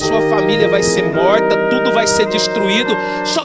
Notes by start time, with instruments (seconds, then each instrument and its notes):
0.00 tuba D#3, trombone A#3, horn G4, trumpet D#5
0.57 tuba F3, horn G#4
1.13 tuba G3, trombone D#4, horn A#4, trumpet A#4
2.26 tuba F#3, trumpet C5
2.83 trombone D4